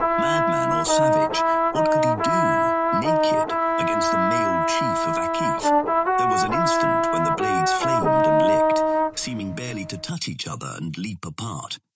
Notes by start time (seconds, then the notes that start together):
0.00 E4
0.87 D#4
1.31 E4
1.74 D#4
2.18 E4
3.04 D#4
3.47 E4
5.62 D4
5.87 E4
6.06 F#4
6.51 E4
7.38 F#4
7.81 E4
8.04 D#4